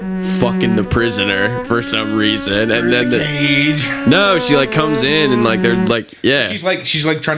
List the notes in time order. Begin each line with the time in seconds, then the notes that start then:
0.00 F#3
0.83 B3
1.66 C#4
2.52 D4
3.80 C#4
4.22 B3
4.62 A3
5.06 G#3
5.47 F#3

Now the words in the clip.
fucking the prisoner for some reason and Through then the the, cage. no she like comes in and like they're like yeah She's like she's like trying